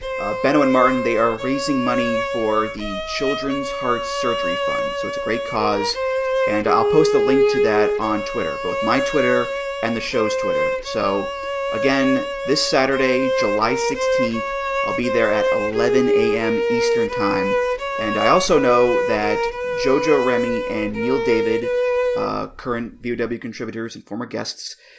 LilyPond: \new Staff \with { instrumentName = "violin" } { \time 4/4 \tempo 4 = 86 c''2 cis''2 | dis''4 cis''2. | ais'8 c''4 gis'2 cis''8~ | cis''2~ cis''8 c''4 cis''8~ |
cis''2~ cis''8 c''4 ais'8 | c''8 cis''4 c''4 gis'4 ais'8~ | ais'8 b'4 cis''4 b'4 ais'8 | b'2 ais'4 b'4 | }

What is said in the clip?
Uh, Benno and Martin, they are raising money for the Children's Heart Surgery Fund. So it's a great cause. And I'll post a link to that on Twitter, both my Twitter and the show's Twitter. So, again, this Saturday, July 16th, I'll be there at 11 a.m. Eastern Time. And I also know that Jojo Remy and Neil David, uh, current VOW contributors and former guests,